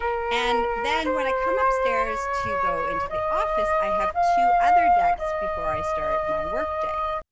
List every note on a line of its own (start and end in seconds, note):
0.00 1.03 A#4
1.04 2.05 C5
2.05 3.08 C#5
3.09 4.12 D#5
4.14 5.17 F5
5.18 7.22 D#5